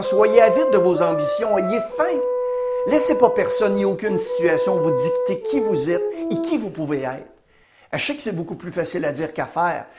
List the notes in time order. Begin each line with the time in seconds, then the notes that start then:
0.00 C5
0.94 D5
1.41 E5
1.90 B4
4.03 A4
4.25 B4
5.41 A4
5.89 G#4
6.12 E4